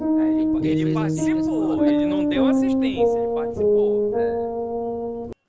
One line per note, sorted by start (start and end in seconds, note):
0.00 0.59 D#4
0.60 1.17 D#3
1.17 1.76 D#4
1.77 2.33 D4
2.33 2.92 C4
2.96 3.55 A#3
3.56 4.11 G#3
4.11 5.29 A#3